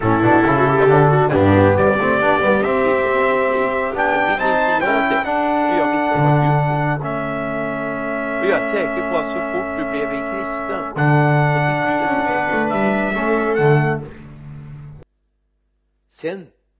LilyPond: <<
  \new Staff \with { instrumentName = "trumpet" } { \time 4/4 \tempo 4 = 137 a'2. g'4 | d''2 e''2~ | e''4 g''4 a''4 g''4 | fis''1 |
e''1~ | e''1~ | e''4 fis''2.~ | fis''4 e''2 fis''4 | }
  \new Staff \with { instrumentName = "viola" } { \time 4/4 e'4~ e'16 fis'16 g'4 fis'8 d'4 | g'1~ | g'2 c''4 ais'8 a'8~ | a'1~ |
a'1~ | a'1~ | a'1 | b'2 a'2 | }
  \new Staff \with { instrumentName = "trombone" } { \time 4/4 cis'8 d'8 e'4 d'4 b4~ | b8 c'8 d'8 b8 c'2~ | c'4 d'4 dis'4 e'4 | d'1 |
cis'1~ | cis'1~ | cis'4 d'2.~ | d'2 cis'4 a4 | }
  \new Staff \with { instrumentName = "double bass" } { \time 4/4 a,8 b,8 cis4 d4 g,4 | g8 a8 b8 g8 c'2~ | c'4 b4 c'4 cis'4 | d'2 d2 |
a1~ | a1~ | a4 d2 d'8 cis'8 | b8 a8 g4 a4 d4 | }
>>